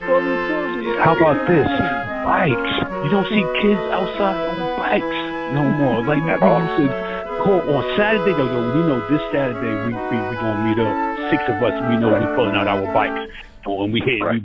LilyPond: <<
  \new Staff \with { instrumentName = "flute" } { \time 4/4 \tempo 4 = 145 c''2 cis''4 dis''8 f''16 fis''16 | f''4 dis''4 cis''2 | dis''2 e''4 fis''4 | gis''2.~ gis''8 fis''8~ |
fis''8 e''2 dis''4 e''8~ | e''1 | fis''4 gis''4 a''4 fis''4 | e''4 d''4 e''2 | }
  \new Staff \with { instrumentName = "oboe" } { \time 4/4 a'2 ais'4 gis'4~ | gis'4. fis'8 f'4 ais'4 | b'1~ | b'2~ b'8 cis''4.~ |
cis''4. b'2~ b'8~ | b'2. cis''4 | b'2 a'2~ | a'8 g'8 fis'4 b'4 a'8 g'8 | }
  \new Staff \with { instrumentName = "clarinet" } { \time 4/4 f'2. dis'4 | cis'4 c'4 cis'4 fis'4~ | fis'2 e'4. dis'8 | e'2.~ e'8 fis'8~ |
fis'8 a'4 gis'4 fis'4 gis'8~ | gis'1 | fis'4 e'2 d'4 | cis'4 d'2 cis'4 | }
  \new Staff \with { instrumentName = "bassoon" } { \time 4/4 f2 ais4 c'4 | cis'4 gis4 ais8 gis8 fis4 | b4 a4 gis8 e8 b4 | e4. e'8 dis'8 cis'8 b8 a8~ |
a8 fis4 b4 b,4 e8~ | e2 e'8 dis'8 cis'4 | dis'4 e'4 cis'4 d'4 | a4 b8 a8 g4 a4 | }
>>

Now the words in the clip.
story buildings. How about this? man. Bikes. You don't see kids outside on bikes no more. Like At we all. used to call on Saturday. Yo, yo, you know, this Saturday we we we gonna meet up. Six of us. We know Right. we pulling out our bikes. So when we hit, Right.